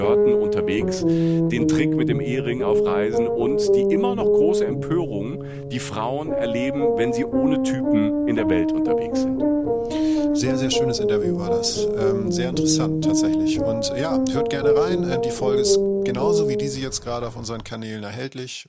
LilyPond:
\new Staff \with { instrumentName = "tuba" } { \time 4/4 \tempo 4 = 115 gis4. fis8 e4 dis4 | cis4 gis4 ais8 gis8 g4 | gis4 cis2. | cis'4 ais4 c'4 d'4 |
dis'4 ais8 c'8 d'8 ais8 dis'8 d'8 | c'8 ais8 gis8 f8 ais8 gis8 g8 f8 | dis4 dis'4 cis'4 c'8 ais8 | a8 f8 ais8 gis8 g4 gis4 | }